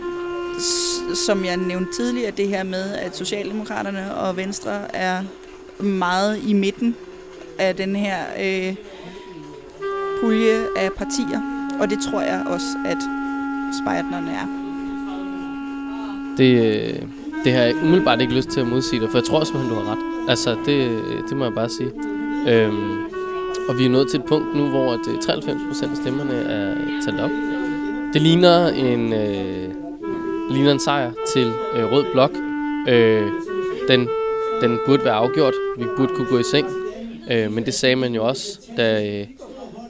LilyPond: \new Staff \with { instrumentName = "clarinet" } { \time 4/4 \tempo 4 = 52 f'2 fis'2~ | fis'1~ | fis'8 g'4 cis'2~ cis'8~ | cis'2. dis'4 |
e'2. d'8 e'8 | fis'4 e'4 d'2~ | d'2 e'4 a'4 | d'8 e'8 fis'16 g'16 a'4 g'8 fis'4 | }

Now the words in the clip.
som jeg nævnte tidligere, det her med, at Socialdemokraterne og Venstre er meget i midten af den her øh, pulje af partier. Og det tror jeg også, at spejderne er. Det, øh, det har jeg umiddelbart ikke lyst til at modsige dig, for jeg tror simpelthen, du har ret. Altså, det, det må jeg bare sige. Øhm, og vi er nået til et punkt nu, hvor at, øh, 93% af stemmerne er talt op. Det ligner en, øh, ligner en sejr til øh, Rød Blok. Øh, den, den burde være afgjort. Vi burde kunne gå i seng. Øh, men det sagde man jo også, da øh,